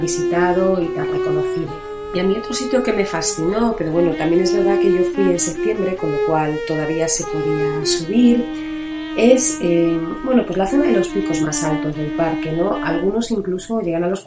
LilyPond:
\new Staff \with { instrumentName = "viola" } { \time 4/4 \tempo 4 = 146 f'2 fis'2 | gis'1~ | gis'4. cis'8 dis'8 f'4.~ | f'8 cis'8 dis'8 f'8 fis'8 gis'4 ais'8~ |
ais'4. gis'4. f'8 dis'8~ | dis'1~ | dis'2 f'4 dis'4 | d'4 dis'2 d'4 | }